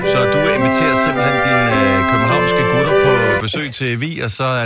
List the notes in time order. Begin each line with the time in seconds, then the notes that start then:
0.00 G3 G4 B4 D5
0.54 C4 C5 E5
1.13 B3 D5 F5
1.70 C4 C5 E5
2.27 F3 A4 D5
2.86 G3 G4 B4
3.14 F4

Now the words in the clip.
Så du inviterer simpelthen dine øh, københavnske gutter på besøg til Vi, og så er